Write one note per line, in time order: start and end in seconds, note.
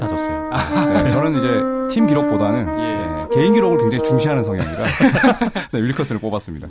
0.00 0.65 D#4
0.68 1.32 D4
1.32 1.96 C4
1.96 2.61 D4
2.64 3.28 D#4
3.28 3.93 A#3
3.93 4.59 D#3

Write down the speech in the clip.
다 졌어요. 아. 네, 저는 이제 팀 기록보다는 예. 네, 개인 기록을 굉장히 중시하는 성향이라 네, 윌커슨을 뽑았습니다.